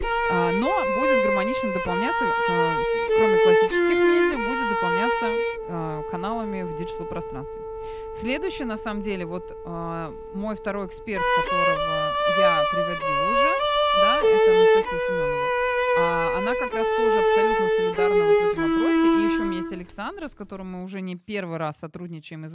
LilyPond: \new Staff \with { instrumentName = "violin" } { \time 4/4 \tempo 4 = 97 ais'4 c''2 ais'4~ | ais'4 a'4 f'4 ais'4~ | ais'4 a'2.~ | a'1~ |
a'2 b'8 cis''8 d''4~ | d''4 cis''4 d''4 a'4 | b'2. a'4~ | a'4 gis'4 e'2 | }